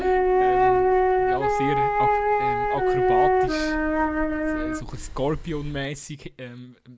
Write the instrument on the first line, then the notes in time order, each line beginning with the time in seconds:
flute
0.00 F#4
1.39 G#4
2.77 F#4
3.47 D#4